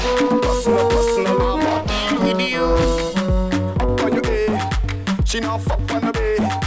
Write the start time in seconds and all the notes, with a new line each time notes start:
0.00 B3
0.63 A#3
1.25 B3
1.53 D#4
1.86 G#3
2.17 F#3
2.51 E3
3.12 F#3
3.76 B2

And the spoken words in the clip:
Personal, personally. I'm a deal with you. Up on your A. She now fuck on the bay.